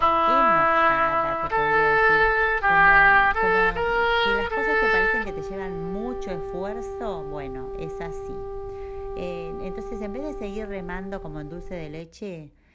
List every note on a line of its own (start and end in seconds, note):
0.00 1.50 E4
1.50 2.61 A4
2.61 3.34 G4
3.34 3.71 A4
3.75 4.50 A#4
4.50 5.25 A4
5.25 12.00 G4